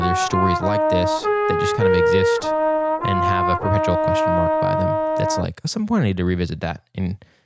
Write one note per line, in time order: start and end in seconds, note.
0.00 0.30 F#4
0.31 0.61 F4
0.61 1.21 D#4
1.23 1.79 G#4
1.79 2.39 A#4
2.42 3.00 D#4
3.00 3.61 F4
3.62 5.44 D#4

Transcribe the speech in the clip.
There's stories like this that just kind of exist and have a perpetual question mark by them. That's like, at some point, I need to revisit that and